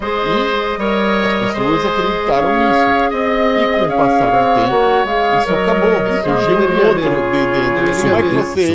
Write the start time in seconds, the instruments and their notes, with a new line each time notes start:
0.00 bassoon G#3, clarinet G#4, oboe C5, flute D#5
0.77 bassoon G3, clarinet A#4, oboe C#5
1.53 bassoon G#3, clarinet G#4, oboe C5
2.34 bassoon C#4, oboe C#5, flute F5
3.10 bassoon C4, oboe D#5, flute D#5
3.87 bassoon C#4, oboe C#5, flute F5
4.32 bassoon C4
4.66 bassoon A#3, clarinet F#4, flute F#5
5.04 bassoon G#3, clarinet G#4, flute F5
5.45 bassoon F#3, clarinet A#4, flute D#5
6.22 bassoon G#3, clarinet G#4, oboe C5
6.61 clarinet F#4, flute C#5
7.00 bassoon C#3, clarinet F4, oboe G#4